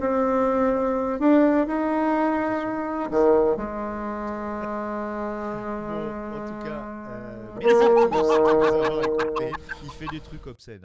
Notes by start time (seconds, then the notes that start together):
0.00 C4
1.19 D4
1.67 D#4
3.10 D#3
3.56 G#3
7.62 A#3
8.10 D#3